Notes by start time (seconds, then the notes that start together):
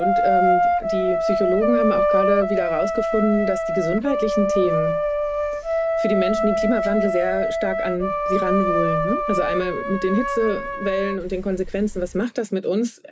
0.00 F5
0.81 E5
1.61 D5
2.41 E5
4.02 D5
5.61 E5
7.99 D5
9.59 C#5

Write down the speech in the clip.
Und ähm, die Psychologen haben auch gerade wieder herausgefunden, dass die gesundheitlichen Themen für die Menschen den Klimawandel sehr stark an sie ranholen. Ne? Also einmal mit den Hitzewellen und den Konsequenzen. Was macht das mit uns?